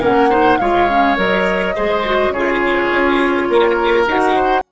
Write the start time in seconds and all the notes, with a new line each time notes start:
0.00 A#3 C#4 A#4 F#5
0.29 D#4 C5
0.58 G#3 F4 C#5 F5
0.89 C#4
1.16 F#3 A#4 D#5
1.75 G#3 G#4 C5
2.05 F#4
2.29 C#3 G#4 C#5
2.35 F4
2.91 C#4
3.49 A#3 A#4
4.06 D#4 F#4 F#5
4.35 C5